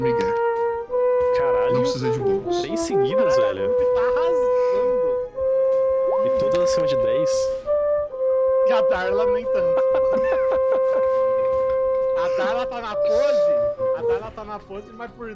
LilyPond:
\new Staff \with { instrumentName = "horn" } { \time 4/4 \tempo 4 = 135 ais'2 b'2~ | b'8 a'8 g'8 f'8 e'8 g'8 c''4 | b'1 | c''1~ |
c''4~ c''16 d''4 c''4.~ c''16~ | c''16 b'4 c''2~ c''8.~ | c''1~ | c''4 d''2 c''8 ais'8 | }